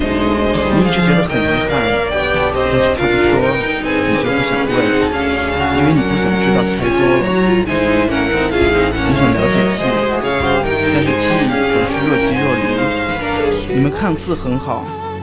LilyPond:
<<
  \new Staff \with { instrumentName = "violin" } { \time 4/4 \tempo 4 = 141 dis''2 f''4 g''4 | f''4 g''4 dis''4 f''4 | g''4 gis''4 f''4 fis''4 | f''2 fis''2 |
gis''4 ais''4 gis''4 fis''4 | f''4 fis''8 f''8 dis''2 | f''4 g''4 gis''4 f''4 | g''4 gis''4 f''2 | }
  \new Staff \with { instrumentName = "violin" } { \time 4/4 c''2~ c''8 d''8 dis''4 | d''2 c''4 ais'4~ | ais'4 gis'2.~ | gis'2 ais'2 |
cis''2 c''4 ais'4 | gis'4 cis''2 c''4 | cis''8 c''8 ais'4 c''4 gis'4 | ais'4 c''2 ais'8 gis'8 | }
  \new Staff \with { instrumentName = "viola" } { \time 4/4 dis'4 gis'2 ais'4~ | ais'4 g'2 f'4 | dis'2 cis'4 dis'4 | cis'1 |
f'4 fis'8 f'8 dis'4 cis'8 dis'8 | f'8 dis'8 cis'4 ais'4 gis'4~ | gis'4 dis'2 cis'4~ | cis'4 dis'2 d'4 | }
  \new Staff \with { instrumentName = "cello" } { \time 4/4 gis4. g8 f4 dis4 | ais4 b4 c'4 d'4 | dis'4 c'4 cis'4 c'4 | cis'4 cis4 fis2 |
cis'4 fis4 gis4 ais8 c'8 | cis'8 c'8 ais8 gis8 fis4 gis4 | cis4 dis4 gis4 cis'8 c'8 | ais4 gis2 ais4 | }
>>